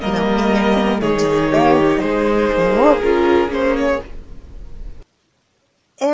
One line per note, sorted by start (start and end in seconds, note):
0.00 1.01 G3
0.00 1.00 A#3
0.00 1.01 A#4
0.00 1.00 D#5
1.00 2.01 D#3
1.00 3.01 D#4
1.00 1.51 G#4
1.00 1.99 C#5
1.51 2.01 G4
1.99 2.51 G#3
1.99 4.03 G#4
1.99 2.99 C5
2.52 3.02 A#3
3.00 3.48 C#4
3.00 3.49 F4
3.00 3.50 A#4
3.48 3.98 A#3
3.48 3.99 C#4
3.48 3.76 C5
3.76 4.01 C#5